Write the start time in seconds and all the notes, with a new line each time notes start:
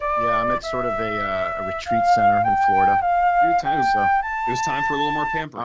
0.00 D5
0.62 E5
1.85 F5
2.43 G5
3.01 F5
3.64 G5
4.21 A5